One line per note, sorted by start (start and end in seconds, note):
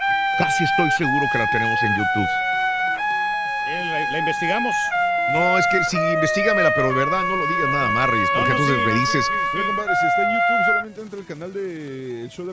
0.00 0.98 G5
1.01 1.98 G#5
1.98 2.96 F#5
2.97 4.90 G#5
4.90 5.89 F5
5.94 6.90 D#5
6.90 9.85 C#5
9.86 10.84 F5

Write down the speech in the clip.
Casi estoy seguro que la tenemos en YouTube. La, la investigamos. No, es que sí, investigamela, pero de verdad no lo digas nada más, Reyes, porque no, entonces sí, me sí, dices. sí, Mira, compadre, si está en YouTube, solamente entra al canal de El Show de